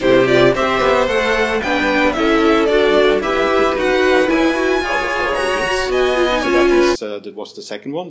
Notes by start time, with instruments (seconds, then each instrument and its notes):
0.00 cello C3, viola E4, violin G4 C5
0.26 viola F4, violin D5
0.54 cello C4, viola G4, violin C5 E5
0.80 cello B3
1.07 cello A3, viola A4, violin F#5
1.62 cello B3, viola D4, violin B4 G5
2.12 cello C#4, viola E4, violin A4 E5
2.65 cello D4, viola F#4, violin D5
3.20 cello E4, viola G4, violin B4 E5
3.75 cello D#4, viola F#4, violin F#5
4.26 viola E4, cello E4, violin G#5
4.54 viola F#4
4.80 cello F4, viola G#4, violin C#5
5.33 cello F#4, violin A#5
5.64 viola F#4
5.89 cello B3, violin D#5 G#5
6.15 viola F4
6.31 viola D#4
6.41 cello C#4, viola F4, violin C#5
6.70 violin B4